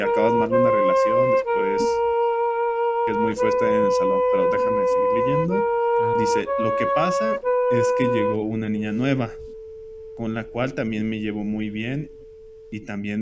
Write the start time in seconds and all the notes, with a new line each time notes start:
0.00 A#4
0.49 C5
1.44 A#4
3.35 B4
5.47 A#4
6.43 C#5
7.42 B4
8.36 A4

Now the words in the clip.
acabas mal una relación, después que es muy fuerte en el salón. Pero déjame seguir leyendo. Ah, Dice, lo que pasa es que llegó una niña nueva, con la cual también me llevo muy bien y también